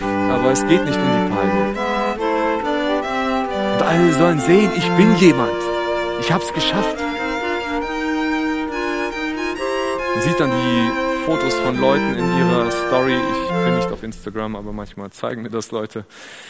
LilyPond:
<<
  \new Staff \with { instrumentName = "violin" } { \time 4/4 \tempo 4 = 138 b'4. c''8 d''4 b'4 | e''4 c''4 d''4 e''4 | d''4 e''4 f''2 | d''2. dis''4 |
f''2 g''2 | gis''4 g''8 gis''8 ais''4 gis''4 | g''2 f''4 g''4 | a''4 g''2 f''4 | }
  \new Staff \with { instrumentName = "saxophone" } { \time 4/4 g'2 a'4 g'4 | b'4 a'4. g'4.~ | g'2 f'4 a'4 | ais'2.~ ais'8 a'8 |
ais'1~ | ais'2 c''2~ | c''2. ais'4 | a'4 d''4 c''2 | }
  \new Staff \with { instrumentName = "clarinet" } { \time 4/4 d'1 | b4 e'4 d'4 c'4 | g4 c'2 f'4~ | f'2. dis'4 |
d'8 dis'8 f'8 d'8 dis'2 | f'4 dis'8 f'8 g'4 f'4 | e'2 f'4 e'4 | f'2 e'4 a'4 | }
  \new Staff \with { instrumentName = "cello" } { \time 4/4 g,4 g4 fis4 g4 | gis4 a4 b4 c'4 | b4 c'4 a4 f4 | ais2. c'4 |
ais8 c'8 d'8 ais8 dis'2 | d'4 dis'4 e'4 f'4 | c'2 a4 g4 | f4 ais4 c'4 f4 | }
>>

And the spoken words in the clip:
aber es geht nicht um die Palme. Und alle sollen sehen, ich bin jemand. Ich hab's geschafft. Man sieht dann die Fotos von Leuten in ihrer Story. Ich bin nicht auf Instagram, aber manchmal zeigen mir das Leute